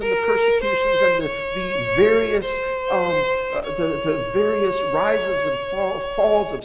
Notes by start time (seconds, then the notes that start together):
0.01 A#4
0.60 C5
1.20 C#5
2.41 C5
3.63 C#5